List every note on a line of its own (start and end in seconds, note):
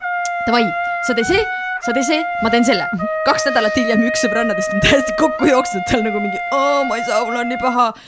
0.00 1.18 F5
1.18 1.78 F#5
1.81 2.98 F5
2.98 5.38 D#5
5.38 7.78 F5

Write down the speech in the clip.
Davai, sa tee see, sa tee see, ma teen selle. kaks nädalat hiljem üks sõbrannadest on täiesti kokku jooksnud, tal nagu mingi, ma ei saa, mul on nii paha.